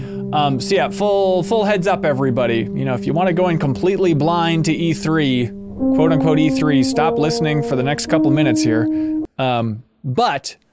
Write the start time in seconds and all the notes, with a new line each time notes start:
0.00 G3
5.79 C4
6.92 A#3
8.07 D#4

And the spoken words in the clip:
Um, so yeah, full full heads up, everybody. You know, if you want to go in completely blind to E3, quote unquote E3, stop listening for the next couple minutes here. Um, but